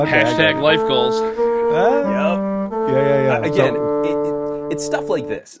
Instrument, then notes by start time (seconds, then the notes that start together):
bassoon
0.00 D#4
0.65 A3
1.35 A#3
2.02 G3
2.69 A3
3.38 D3